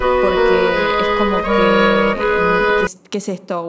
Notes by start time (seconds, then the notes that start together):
0.00 B3 F#4 B4 D#5
0.35 A#3
0.72 G#3 G#4
1.43 G3 A#4 C#5
2.15 G#3 G#4 B4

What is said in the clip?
porque es como que, ¿qué, es esto?